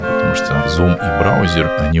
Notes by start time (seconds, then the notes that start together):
0.00 A3 C4 F4 C5
0.46 A#3 D5
0.74 C4 D#5
0.97 B3 D4 G4 F5
1.44 C4 D#5